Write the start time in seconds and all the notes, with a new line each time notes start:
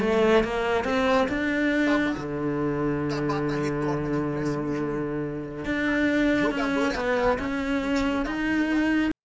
0.00 A3
0.43 A#3
0.84 C4
1.28 D4
2.17 D3
5.64 D4
6.51 C#4
6.94 B3
7.38 C#4
8.25 D#4